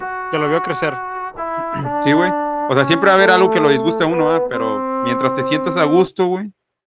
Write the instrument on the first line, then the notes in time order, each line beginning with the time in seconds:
trombone
0.00 F#4
1.37 E4
1.83 D4
2.73 C#4
3.16 A3
4.07 B3
4.50 C4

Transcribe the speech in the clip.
Que lo veo crecer. Sí, güey. O sea, siempre va a haber algo que lo disguste a uno, ¿verdad? Pero mientras te sientas a gusto, güey,